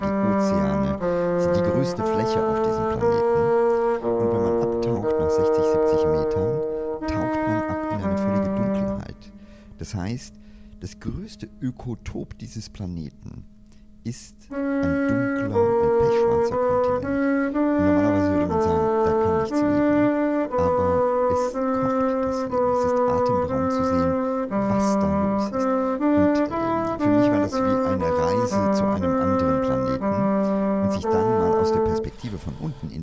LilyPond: \new Staff \with { instrumentName = "bassoon" } { \time 4/4 \tempo 4 = 60 g4 f4 a4 ais4 | ais,4 dis2 dis'4 | g4 gis2.~ | gis2~ gis8 cis'4 ais8~ |
ais8 b8 cis'8 d'4 a4 d'8~ | d'8 b4 c'4 b4 c'8~ | c'8 g4 c'8 d'8 e'8 d'8 c'8 | b8 g8 c'4 g4 a4 | }